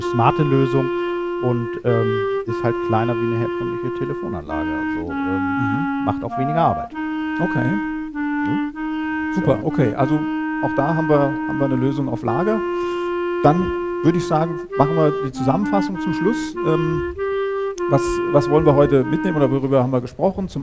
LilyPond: \new Staff \with { instrumentName = "clarinet" } { \time 4/4 \tempo 4 = 98 f'2. g'4 | f'2.~ f'16 dis'8.~ | dis'16 cis'2 ais4 dis'8.~ | dis'4~ dis'16 d'4 dis'4. d'16~ |
d'16 dis'2.~ dis'8. | f'1 | g'4 c'8 d'8 dis'4 f'4 | g'4 f'2 dis'4 | }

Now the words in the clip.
smarte Lösung und ähm, ist halt kleiner wie eine herkömmliche Telefonanlage. Also ähm, mhm. macht auch weniger Arbeit. Okay. Ne? Super, ja. okay. Also auch da haben wir, haben wir eine Lösung auf Lager. Dann würde ich sagen, machen wir die Zusammenfassung zum Schluss. Ähm, was, was, wollen wir heute mitnehmen oder worüber haben wir gesprochen? Zum